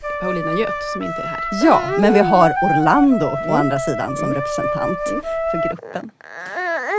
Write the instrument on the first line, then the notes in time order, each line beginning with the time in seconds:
flute
0.02 D5
0.99 E5
2.05 F#5
2.55 G5
2.80 F#5
3.08 E5
4.06 D5
5.22 E5